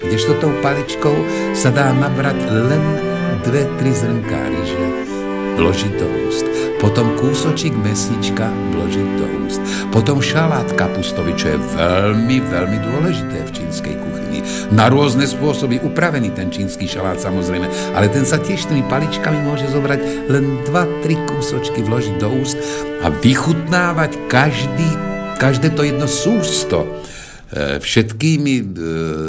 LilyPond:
<<
  \new Staff \with { instrumentName = "violin" } { \time 4/4 \tempo 4 = 71 a'8 b'8 c''4 d''2~ | d''4 c''4 b'4 a'4~ | a'4 g'2. | d''2 e''2 |
d''1~ | d''2 e''2 | fis''1~ | fis''4 e''4. d''4. | }
  \new Staff \with { instrumentName = "violin" } { \time 4/4 f'8 g'8 a'2 g'4 | gis'4 e'8 fis'8 g'2 | fis'4 d'2.~ | d'4 g'2.~ |
g'1 | a'2 b'4 a'4~ | a'1 | b'2 a'2 | }
  \new Staff \with { instrumentName = "viola" } { \time 4/4 d'4 e'4 d'8 c'8 b4~ | b4 c'4 d'4 e'4 | d'8 c'8 b2. | a4 b4 c'2 |
b1 | d'2. cis'4 | d'1~ | d'2 cis'4 fis'4 | }
  \new Staff \with { instrumentName = "cello" } { \time 4/4 d'4 a8 g8 fis4 g8 f8 | e4 a4 g4 c4 | d4 g,2 g4 | fis4 g4 c8 d8 e8 c8 |
g1 | fis2 g4 a4 | d2. d'8 cis'8 | b8 a8 g4 a4 d4 | }
>>